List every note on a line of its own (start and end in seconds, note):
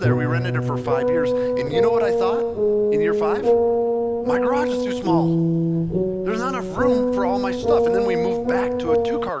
0.02 0.86 B2
0.86 1.70 B3
1.72 2.55 A#3
2.55 3.39 G#3
3.42 4.25 A#3
4.25 5.04 B3
5.04 5.88 E3
5.92 6.77 F#3
6.77 7.62 B3
7.63 8.44 A#3
8.44 8.86 B3
8.86 9.28 A#3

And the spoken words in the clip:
there, we rented it for five years, and you know what I thought in year five? My garage is too small. There's not enough room for all my stuff. And then we moved back to a two car